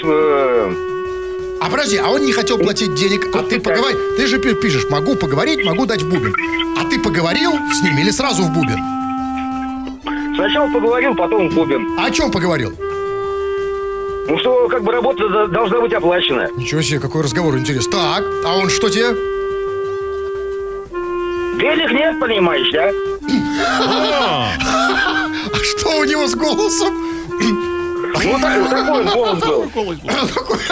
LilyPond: \new Staff \with { instrumentName = "clarinet" } { \time 4/4 \tempo 4 = 66 fis'2 g'4 fis'4 | g'2~ g'8 fis'8 e'4 | d'4 c'2 d'4 | e'2 g'2 |
f'2. dis'8 f'8 | g'2. f'4 | dis'8 f'8 g'8 d'8 c'8 b8 c'8 dis'8 | gis'8 g'16 f'16 e'4 f'4 c'4 | }